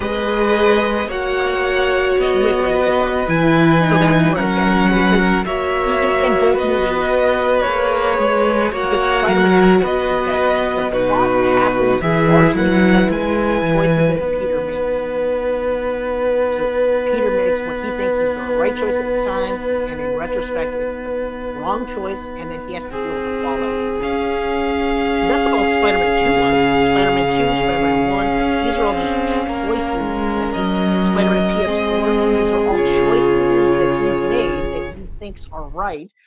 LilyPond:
<<
  \new Staff \with { instrumentName = "violin" } { \time 4/4 \tempo 4 = 55 dis''4 fis''4 dis''4 gis''4 | fis''4 e''4 dis''4 cis''4 | fis''4 dis''4 b'4 e''8 fis''8 | gis''4 fis''2.~ |
fis''1~ | fis''2 f''2~ | f''1 | dis''2 cis''2 | }
  \new Staff \with { instrumentName = "violin" } { \time 4/4 b'4 cis''4. b'4. | ais'8 b'16 ais'16 cis''4 b'2 | cis''8 ais'8 b'4 fis'4 gis'8 b'8~ | b'1~ |
b'1~ | b'4 gis'2.~ | gis'2. ais'4~ | ais'4 gis'2. | }
  \new Staff \with { instrumentName = "viola" } { \time 4/4 gis'4 fis'2 e'8 dis'8 | cis'4 fis'2 gis'4 | fis'2 dis'4 e'4~ | e'4 dis'2.~ |
dis'1~ | dis'2 cis'2~ | cis'1~ | cis'4 c'4 f'2 | }
  \new Staff \with { instrumentName = "cello" } { \time 4/4 gis4 ais4 b4 e4 | fis4 ais4 b4 ais8 gis8 | ais8 fis8 b4 b,4 e8 fis8 | gis8 e8 b2.~ |
b1~ | b4 c'4 cis'2 | cis2 cis'8 c'8 ais8 gis8 | fis4 gis4 cis2 | }
>>